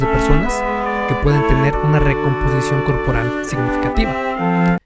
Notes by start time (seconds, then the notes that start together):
0.00 A3 C#4 A4 E5
0.42 G#3 B3 B4
0.85 D5
1.25 A3 E4 A4 C#5
1.70 D3 F#4 D5
3.05 D4
3.50 B3 D4 G4
3.93 C4 E5
4.35 F3 A4 F5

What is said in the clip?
de personas que pueden tener una recomposición corporal significativa.